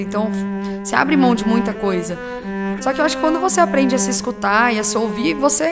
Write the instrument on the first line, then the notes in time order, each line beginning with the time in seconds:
cello
0.03 G3
1.05 F#3
1.35 G3
1.74 A3
2.13 B3
2.43 G3
2.79 C4
3.49 G3
4.19 G#3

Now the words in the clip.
então você abre mão de muita coisa. Só que eu acho que quando você aprende a se escutar e a se ouvir, você